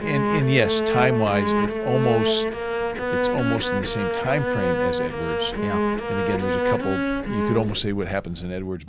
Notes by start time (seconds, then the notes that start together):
0.00 G#3
0.41 A3
1.28 G#3
1.68 A3
2.52 A#3
2.98 B3
3.38 C#4
3.61 B3
3.85 A#3
4.26 B3
5.10 A#3
5.56 G#3
5.98 A#3
6.39 B3
6.80 C#4
7.25 G#3